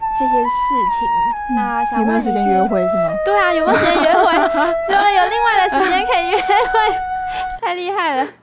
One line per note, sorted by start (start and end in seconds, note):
0.00 0.44 A5
0.44 0.88 B5
0.88 1.32 A#5
1.32 2.21 G#5
2.23 2.68 F#5
2.69 3.07 E5
3.07 3.97 D#5
4.01 4.89 E5
4.89 5.78 G#5
5.80 7.59 F#5